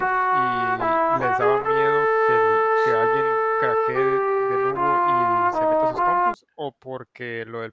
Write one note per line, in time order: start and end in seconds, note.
0.00 0.80 F#4
0.80 1.20 E4
1.22 1.41 F#4
1.41 1.61 G#4
1.64 3.94 A4
3.94 4.74 G4
4.75 5.53 F4
5.53 5.94 D#4
5.96 6.34 F4